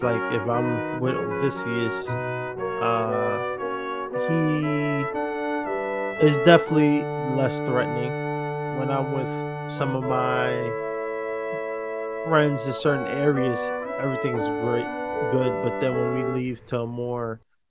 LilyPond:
<<
  \new Staff \with { instrumentName = "trumpet" } { \time 4/4 \tempo 4 = 117 ais'4 b'4 cis''8 b'8 ais'4 | b'4 cis''4 d''4 cis''4 | d''4 e''4 fis''4 e''4~ | e''4 fis''2.~ |
fis''2.~ fis''8 e''8~ | e''1~ | e''4 fis''4 d''4 e''4 | fis''2 e''2 | }
  \new Staff \with { instrumentName = "horn" } { \time 4/4 fis'2 gis'4 fis'4~ | fis'1~ | fis'4 a'2 b'4 | a'1~ |
a'2. b'8 cis''8~ | cis''1~ | cis''2 b'4. a'8~ | a'4 b'2 a'8 g'8 | }
  \new Staff \with { instrumentName = "trombone" } { \time 4/4 cis'4 dis'4 cis'2 | dis'4 ais4 b4 cis'4 | b4 e'4 d'2 | cis'4 d'2.~ |
d'2.~ d'8 e'8~ | e'1~ | e'4 cis'4 fis'4 e'4 | d'2. cis'4 | }
  \new Staff \with { instrumentName = "tuba" } { \time 4/4 fis4 dis4 f4 fis4 | b,4 fis4 b4 ais4 | b4 cis'4 d'4 g4 | a4 d2.~ |
d2.~ d8 a8~ | a1~ | a4 ais4 b4 cis'4 | d'8 cis'8 b8 a8 g4 a4 | }
>>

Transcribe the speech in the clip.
Like if I'm with Odysseus, uh, he is definitely less threatening. When I'm with some of my friends in certain areas, everything is great, good. But then when we leave to a more,